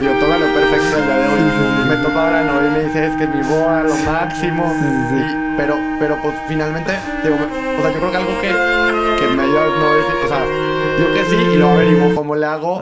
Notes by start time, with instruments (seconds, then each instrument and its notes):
0.00 cello A#3, clarinet D#4, violin G4, oboe G5
0.95 cello G#3, violin C5, oboe F5
1.86 cello A#3, clarinet D4, violin A#4
2.80 cello D#3, clarinet D#4, oboe G5
5.63 cello D#4
7.03 cello D4
7.49 cello C4, violin C5
7.99 cello A#3
8.45 cello A3, clarinet F4, oboe F5
8.93 oboe D#5
9.37 cello A#3, violin A#4, oboe C#5
10.29 cello D#3, clarinet F#4, oboe C5
11.24 cello F3, clarinet F4, violin A4
11.72 clarinet D#4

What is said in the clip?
Digo, todo salió perfecto el día de hoy. Sí, sí, sí, sí, me sí. topaba la novia y me dice, es que es mi boda, lo máximo. Sí, sí, sí. Y, pero, pero pues finalmente, digo, o sea, yo creo que algo que, que me ayuda es no decir, o sea, digo que sí y luego averiguo cómo le hago.